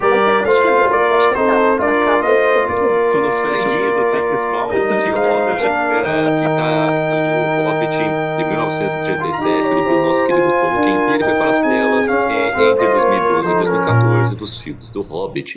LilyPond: <<
  \new Staff \with { instrumentName = "trumpet" } { \time 4/4 \tempo 4 = 134 d''4 f''4 d''4 c''4 | d''4 dis''4 d''2~ | d''2~ d''8 dis''4 f''8~ | f''4. g''2~ g''8~ |
g''1~ | g''8. ais''2~ ais''16 gis''4~ | gis''4 g''4 gis''4 f''4~ | f''8 dis''8 cis''4 c''8 ais'4. | }
  \new Staff \with { instrumentName = "horn" } { \time 4/4 ais'4 c''4 ais'4 a'4 | ais'4 c''4 ais'2~ | ais'2.~ ais'8 c''8~ | c''8 ais'2.~ ais'8~ |
ais'1~ | ais'4 dis''8 cis''8 c''2 | ais'2 gis'4. ais'8 | c''4. ais'8 a'4 f'4 | }
  \new Staff \with { instrumentName = "trombone" } { \time 4/4 g'4 f'2 dis'4 | f'1~ | f'2~ f'8 dis'4.~ | dis'8 d'4 dis'2~ dis'8~ |
dis'1~ | dis'8 f'8 g'2 f'4~ | f'4 dis'2 cis'4 | c'8 f'4. dis'8 cis'4. | }
  \new Staff \with { instrumentName = "tuba" } { \time 4/4 g4 a4 ais4 c'4 | d'4 a4 ais2~ | ais2~ ais8 g4 gis8~ | gis8 ais4 dis2~ dis8~ |
dis1~ | dis4 dis'4 e'4 f'4 | d'4 dis'4 c'4 cis'4 | a4 ais4 f4 ais,4 | }
>>